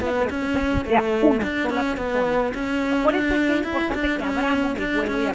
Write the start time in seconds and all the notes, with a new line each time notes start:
0.00 B3
0.30 C#4
0.85 A3
1.42 D4
1.69 C#4
1.97 B3
2.54 C#4
3.09 D4
3.63 E4
3.94 D4
4.19 C#4
4.78 D4
5.07 C#4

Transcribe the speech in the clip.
me preocupa es que sea una sola persona. Por eso es que es importante que abramos el juego y a